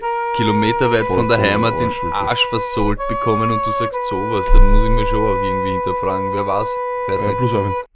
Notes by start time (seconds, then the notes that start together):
0.00 A#4
0.97 B4
2.96 C#5
3.91 B4